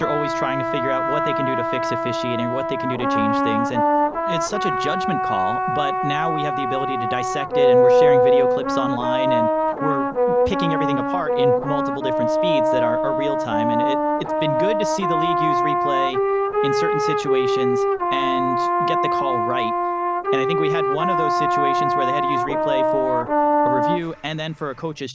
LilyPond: \new Staff \with { instrumentName = "trombone" } { \time 4/4 \tempo 4 = 80 e'1 | cis'4 d'8 e'8 fis'2~ | fis'2 b4. cis'8 | dis'4 cis'8 b8 cis'4 b8 cis'8 |
dis'2 d'4 dis'4 | f'4. g'8 gis'4 g'4 | f'2. g'4 | f'2 dis'4 d'4 | }